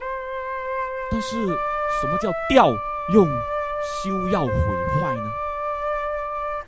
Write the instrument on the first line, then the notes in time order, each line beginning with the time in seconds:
flute
0.00 C5
1.47 D5
2.21 E5
2.62 D5
4.46 C5
5.15 D5